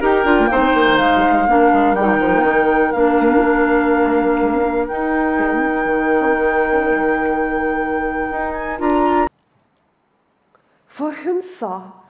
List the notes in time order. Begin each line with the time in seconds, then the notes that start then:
0.00 D#4 G4 A#4 G5
0.24 D4 F4
0.51 C4 D#4 C5
0.73 A#3
0.97 G#3 F5
1.47 A#3 D4 A#4
1.72 G#3
1.94 G3 D#4 G5
2.20 F3
2.43 D#3
2.91 A#3 D4 F5
4.87 D#4 G5
5.85 D#3
8.31 D#4
8.53 G#5
8.78 D4 F4 A#5